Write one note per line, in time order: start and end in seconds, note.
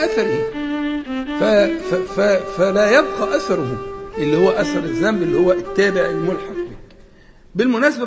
0.00 0.51 A4
0.52 1.03 D4
1.05 1.26 C4
1.26 1.52 D4
1.57 1.80 E4
1.80 2.06 F#4
2.07 4.12 G4
4.13 4.59 A4
4.59 4.85 D4
4.86 5.11 E4
5.12 5.64 F4
5.64 6.54 G4
6.54 6.67 F4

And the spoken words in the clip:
أثره. فلا يبقى أثره اللي هو أثر الذنب اللي هو التابع الملحق بك. بالمناسبة